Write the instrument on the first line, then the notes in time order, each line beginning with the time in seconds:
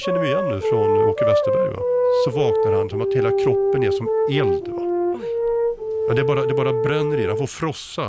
horn
0.01 C#5
0.60 A4
1.16 D5
1.42 C5
1.76 B4
2.31 A4
2.90 G4
4.02 A4
4.31 G4
4.61 F4
5.19 A#4
5.77 A4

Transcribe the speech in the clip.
känner vi igen nu från Åke Westerberg, va? så vaknar han som att hela kroppen är som eld. Va? Ja, det, bara, det bara bränner i Han får frossa.